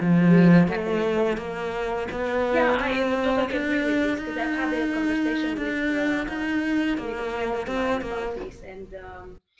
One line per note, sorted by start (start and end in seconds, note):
0.00 0.67 F3
0.67 1.37 A3
1.37 2.07 A#3
2.11 2.79 B3
2.79 3.49 C4
3.51 4.17 D4
4.17 5.57 D#4
5.57 6.26 D4
6.28 6.97 D#4
6.97 7.66 A#3
7.66 8.01 C4
8.01 8.36 A#3